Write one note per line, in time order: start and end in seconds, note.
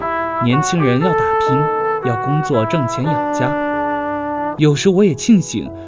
0.00 0.50 E4
0.52 0.77 F#4
0.79 1.01 G4
1.01 2.02 A4
2.02 2.52 F#4
2.52 3.03 E4
3.05 4.57 D4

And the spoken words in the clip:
年轻人要打拼，要工作挣钱养家。有时我也庆幸，